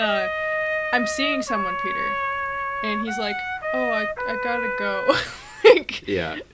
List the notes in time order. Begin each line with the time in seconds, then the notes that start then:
0.00 D#5
1.46 C#5
3.06 F#5
3.61 D#5
4.17 B4